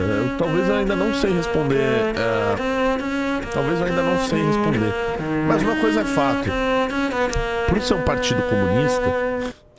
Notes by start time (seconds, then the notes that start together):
0.00 C#4
0.44 C4
0.87 C#4
1.27 A#3
1.73 A3
2.14 A#3
2.57 C4
2.99 C#4
3.43 A#3
3.88 C4
4.30 G#3
4.76 A#3
5.18 D#3
5.63 D#4
6.01 C#4
6.47 C4
6.90 C#4
7.11 B3
7.29 A#3
7.78 B3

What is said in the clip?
Eu, talvez eu ainda não sei responder. é, talvez eu ainda não sei responder. Mas uma coisa é fato. Por ser um partido comunista,